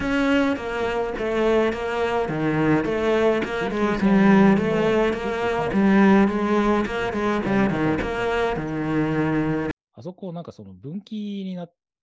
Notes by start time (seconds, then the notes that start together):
0.00 C#4
0.56 A#3
1.18 A3
1.72 A#3
2.28 D#3
2.84 A3
3.44 A#3
3.70 G#3
4.00 G3
4.57 A3
5.13 A#3
5.72 G3
6.28 G#3
6.86 A#3
7.12 G#3
7.45 G3
7.69 D#3
8.01 A#3
8.56 D#3